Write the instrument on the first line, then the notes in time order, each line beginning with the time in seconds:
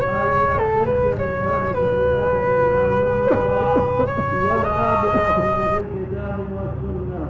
flute
0.00 C#5
0.58 A4
0.85 B4
1.18 C#5
1.73 B4
4.06 C#5
4.63 D#5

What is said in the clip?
أن يحتج لذلك بأثر عمن مضى ولا بأصل في الكتاب والسنة.